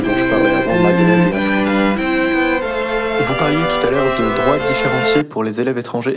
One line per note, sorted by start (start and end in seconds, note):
0.00 0.67 C3
0.00 0.65 E4
0.00 1.33 C5
0.00 0.68 G5
0.68 1.31 F3
0.68 0.96 F4
0.68 1.32 A5
0.96 1.29 E4
1.31 1.96 G3
1.31 1.94 D4
1.31 1.98 B4
1.31 1.64 G5
1.65 1.96 F5
1.94 2.30 C4
1.94 2.59 E4
1.94 3.27 C5
1.94 2.61 G5
2.33 2.62 B3
2.60 3.27 A3
2.60 3.26 A4
2.60 3.91 F5
3.27 3.92 B3
3.27 4.59 G4
3.27 3.92 D5
3.92 4.23 C4
3.92 5.21 C5
3.92 4.59 E5
4.23 4.55 B3
4.57 5.21 A3
4.57 5.21 A4
4.57 5.21 F5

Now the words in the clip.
dont je parlais avant, Maghreb et Afrique. Vous parliez tout à l'heure de droits différenciés pour les élèves étrangers.